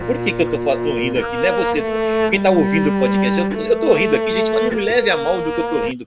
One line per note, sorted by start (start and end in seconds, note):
0.00 1.15 A#2
1.19 1.76 A#3
1.76 2.33 A3
2.33 3.50 G3
3.53 4.71 A3
4.73 5.91 A#3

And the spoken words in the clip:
Por que, que eu estou rindo aqui? Não é você, quem está ouvindo o podcast. Eu estou rindo aqui, gente, mas não me leve a mal do que eu estou rindo.